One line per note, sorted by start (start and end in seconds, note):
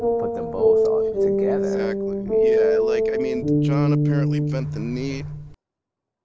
0.00 0.57 A#3
0.57 1.14 A3
1.14 2.27 G3
2.28 3.41 A3
3.41 4.54 D3